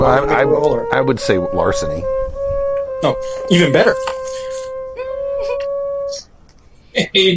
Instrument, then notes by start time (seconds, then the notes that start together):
horn
0.02 G#4
0.57 A#4
1.17 C#5
2.00 C5
2.32 C#5
2.86 C5
5.07 C#5